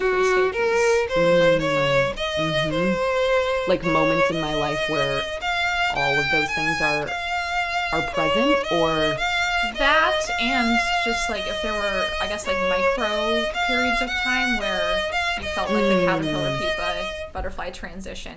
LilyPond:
\new Staff \with { instrumentName = "violin" } { \time 4/4 \tempo 4 = 111 fis'4 ais'4 c''4 cis''4 | dis''4 c''2 cis''4 | dis''2 f''4 g''4 | gis''4 f''2 cis''4 |
dis''4 f''4 dis''4 f''4~ | f''4 dis''2 cis''4 | dis''4 f''4 fis''4 dis''4 | f''8 dis''8 cis''4 dis''2 | }